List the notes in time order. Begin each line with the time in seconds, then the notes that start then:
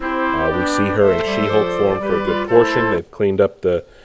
0.00 C4 E4 G4 C5
0.49 B3 D4 D5
0.99 A3 A4 C5 E5
1.25 G3
1.48 F3 D5
1.98 G3 G4 B4
2.24 F4
2.47 A3 E4 A4 C5